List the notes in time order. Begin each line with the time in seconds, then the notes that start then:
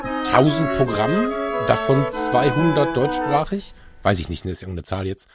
0.00 C4 D#4 D#5 G#5
0.22 F#5
0.42 C#4 E4 C#5 E5
0.65 F#4
0.84 G#3 G#4 C5 D#5
1.27 C#4 C#5 E5
1.50 B3
1.70 A3 A4
1.91 B3
2.11 A3 D#4 B4 F#5
2.36 G#3
2.55 F#3 E4 G#5
2.78 E3
2.97 B3 D#4 F#5
3.20 A4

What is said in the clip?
1000 Programmen, davon 200 deutschsprachig. Weiß ich nicht, das ist irgendeine Zahl jetzt.